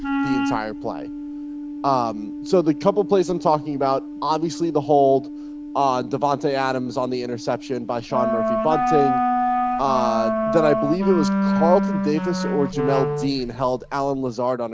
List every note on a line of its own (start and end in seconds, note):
0.00 0.57 C#4
0.57 8.07 D4
8.10 8.67 A3
8.67 9.82 B3
9.85 10.97 A3
10.97 12.13 G3
12.13 12.70 F#3
12.72 13.30 D3